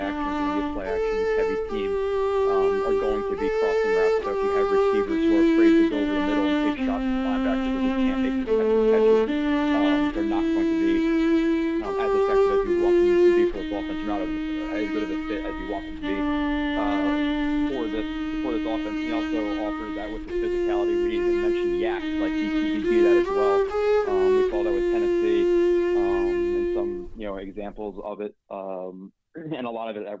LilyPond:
\new Staff \with { instrumentName = "viola" } { \time 4/4 \tempo 4 = 71 d'4 a'4 g'2 | a'4 g'4 e'4 d'4 | c'2 a4 d'4 | e'2 g'4 f'4 |
dis'2. d'4~ | d'4 dis'2. | f'2 dis'4 f'8 g'8 | gis'8 fis'8 f'2. | }